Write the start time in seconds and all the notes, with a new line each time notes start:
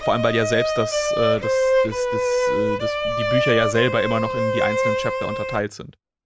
0.00 D#5
0.91 D5
1.41 C5
1.90 B4
2.79 D5
3.73 C5